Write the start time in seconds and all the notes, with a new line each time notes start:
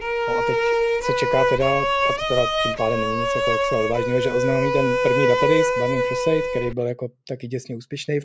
0.00 A#4
1.01 B4
1.61 C#5
2.18 D#5
2.77 C#5
3.93 B4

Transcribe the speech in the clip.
Jo, a teď se čeká teda, a to teda tím pádem není nic jako extra odvážného, že oznámí ten první datadisk Burning Crusade, který byl jako taky děsně úspěšný v